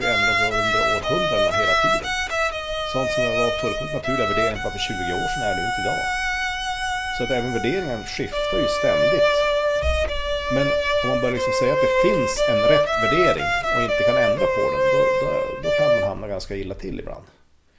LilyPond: \new Staff \with { instrumentName = "violin" } { \time 4/4 \tempo 4 = 119 f''4 e''4 dis''4 e''4 | fis''8 e''8 dis''2. | e''4 fis''2.~ | fis''1~ |
fis''8 d''2. dis''8 | d''2~ d''8 c''4.~ | c''8 d''4 e''4 f''8 e''8 d''8~ | d''8 c''2~ c''8 d''4 | }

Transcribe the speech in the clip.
ju ändrat oss under århundradena hela tiden. Sånt som var fullkomligt naturliga värderingar bara för 20 år sedan är det ju inte idag. Så att även värderingar skiftar ju ständigt. Men om man börjar liksom säga att det finns en rätt värdering och inte kan ändra på den, då, då, då kan man hamna ganska illa till ibland.